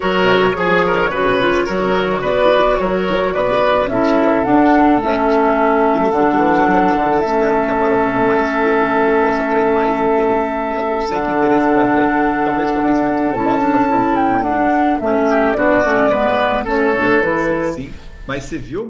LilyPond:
<<
  \new Staff \with { instrumentName = "flute" } { \time 4/4 \tempo 4 = 108 cis''1 | d''4 cis''4 d''4 e''4 | fis''4 e''2 fis''4~ | fis''4 e''2.~ |
e''1 | fis''1 | a''4. g''8 fis''4 e''4 | d''2 cis''4 b'4 | }
  \new Staff \with { instrumentName = "oboe" } { \time 4/4 ais'4 gis'8 ais'8 b'4 ais'4 | b'4 ais'4 b'4 a'4~ | a'1~ | a'1~ |
a'1~ | a'1~ | a'2.~ a'8 g'8 | fis'4 b'4 a'2 | }
  \new Staff \with { instrumentName = "clarinet" } { \time 4/4 fis'4 gis'4 fis'8 f'8 fis'4~ | fis'2. e'4 | d'4 cis'2 d'4~ | d'4 cis'2.~ |
cis'1 | d'1 | e'8 d'8 e'4 d'4 cis'4 | d'8 cis'8 b4 cis'8 d'8 e'4 | }
  \new Staff \with { instrumentName = "bassoon" } { \time 4/4 fis4 f4 cis4 fis4 | b4 fis4 b4 cis'4 | d'4 a2 d8 e8 | fis8 d8 a2.~ |
a1 | d2. d'4 | cis'2 d'4 a4 | b8 a8 gis4 a4 e4 | }
>>